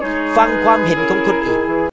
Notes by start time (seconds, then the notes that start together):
0.00 G#3 D#4 G#4 C#5
0.48 B4
0.92 C#3 E4 A#4
1.43 D#3 G#4
1.66 E3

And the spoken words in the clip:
ฟังความเห็นของคนอื่น